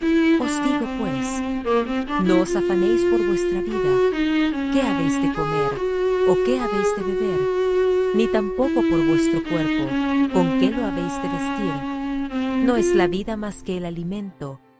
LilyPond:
\new Staff \with { instrumentName = "viola" } { \time 4/4 \tempo 4 = 146 e'4 d'4 c'2 | ais8 c'8 d'8 e'8 f'2~ | f'4 fis'4 dis'4 cis'4~ | cis'4 gis'4 fis'2 |
gis'4 fis'2.~ | fis'4 e'2 dis'4 | cis'4 c'4 cis'2~ | cis'2 c'4 f'4 | }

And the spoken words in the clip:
Os digo pues, no os afanéis por vuestra vida, qué habéis de comer o qué habéis de beber, ni tampoco por vuestro cuerpo, con qué lo habéis de vestir. ¿No es la vida más que el alimento